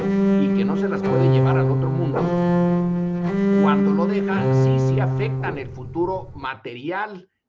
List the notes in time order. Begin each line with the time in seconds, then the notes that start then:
0.00 G3
1.06 C3
2.19 F3
3.27 G3
4.37 C3